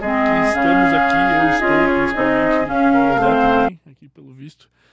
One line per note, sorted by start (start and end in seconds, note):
0.00 0.53 G#3
0.00 0.52 C4
0.00 2.92 G#4
0.00 0.54 D#5
0.52 1.60 C#3
0.52 1.32 C#4
0.52 1.59 F5
1.34 1.59 D#4
1.59 2.14 C#4
1.59 2.12 F4
1.59 1.86 D#5
1.86 2.12 C#5
2.13 2.68 C4
2.13 2.64 D#4
2.13 2.66 D#5
2.64 3.17 C#4
2.64 3.16 C#4
2.64 3.68 F5
2.93 3.20 A#4
3.16 3.68 A3
3.16 3.68 C4
3.16 3.68 C5